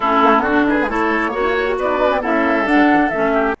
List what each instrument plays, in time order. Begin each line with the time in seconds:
0.00 bassoon A3, clarinet C#4, oboe E4, flute A4
0.40 bassoon D3, oboe F#4
0.48 clarinet D4
0.69 oboe G#4, flute B4
0.88 bassoon A3, clarinet E4, oboe A4, flute C#5
1.30 bassoon A#3, clarinet F#4, oboe C#5
1.78 bassoon B3, oboe B4, flute D5
2.21 bassoon C#4, clarinet E4, oboe A4, flute E5
2.65 bassoon D4, clarinet D4, flute F#5
3.09 bassoon A3, clarinet C#4, flute E5
3.33 oboe G4